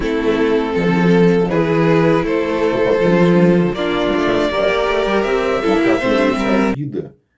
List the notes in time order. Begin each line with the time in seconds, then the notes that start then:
0.00 A3 C4 E4 A4
0.73 F3 A4
1.50 E3 E4 G#4 B4
2.24 A3 A4 C5
2.99 F3 F4
3.72 A#3 D4 F4 D5
4.15 A3
4.49 A#3 G4 A#4
4.87 A3
5.06 G3
5.22 C4 E5
5.62 A#3 E4 A4
5.82 G4
5.98 A3 C4 C5
6.35 G3 A#4